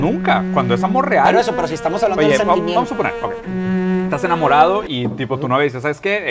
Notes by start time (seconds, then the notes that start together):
0.00 F#3
1.36 B3
1.72 A#3
2.06 G#3
2.74 A#3
3.46 F#3
4.11 B3